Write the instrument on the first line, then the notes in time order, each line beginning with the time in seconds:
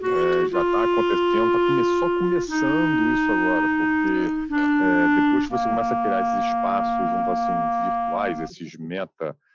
clarinet
0.00 F#4
0.50 F4
2.47 D#4
4.48 D4
5.49 A#3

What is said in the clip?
Muito, é, já está acontecendo, está come só começando isso agora, porque é, é. é, depois que você começa a criar esses espaços, vamos assim, virtuais, esses meta